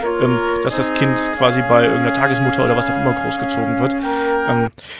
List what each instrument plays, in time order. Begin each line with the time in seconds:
0.00 bassoon A#3, clarinet F4, oboe A#4, flute C#5
0.68 bassoon C4, clarinet D#4, oboe G#4, flute D#5
1.34 bassoon C#4, clarinet C#4, flute F5
2.71 bassoon C#3
3.35 bassoon C#4
4.01 bassoon A#3, oboe A#4, flute G5